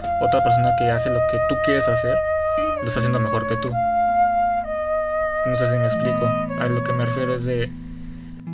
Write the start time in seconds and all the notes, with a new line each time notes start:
0.00 F5
0.92 D#5
2.77 C#5
3.70 F5
4.63 D#5
6.47 C#5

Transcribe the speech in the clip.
otra persona que hace lo que tú quieres hacer lo está haciendo mejor que tú. No sé si me explico. A lo que me refiero es de